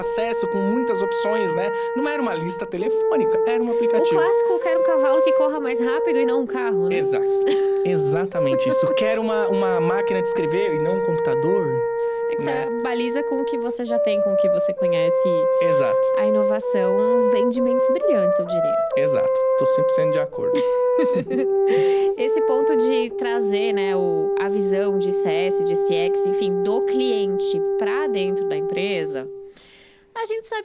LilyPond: \new Staff \with { instrumentName = "horn" } { \time 4/4 \tempo 4 = 65 ais'2. a'4 | ais'4 c''4 ais'4 g'4~ | g'4 c''4 ais'2~ | ais'2. d''4 |
c''2 b'4 c''8 d''8 | e''8 c''4. b'4 g'4 | a'4 g'2.~ | g'1 | }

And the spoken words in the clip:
acesso, com muitas opções, né? Não era uma lista telefônica, era um aplicativo. O clássico quer um cavalo que corra mais rápido e não um carro, né? Exato. Exatamente isso. Quer uma, uma máquina de escrever e não um computador? É que né? você baliza com o que você já tem, com o que você conhece. Exato. A inovação vem de mentes brilhantes, eu diria. Exato. Tô 100% de acordo. Esse ponto de trazer né, o, a visão de CS, de CX, enfim, do cliente para dentro da empresa, a gente sabe